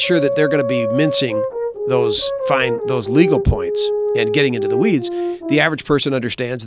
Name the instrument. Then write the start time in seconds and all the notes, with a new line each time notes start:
horn
0.00 C#5
1.29 C5
1.52 A#4
1.75 G#4
2.19 C#5
2.39 C5
2.60 A#4
2.79 G#4
3.03 G4
3.47 G#4
4.52 G4
4.97 F4
5.41 E4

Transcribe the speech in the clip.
sure that they're going to be mincing those fine those legal points and getting into the weeds. The average person understands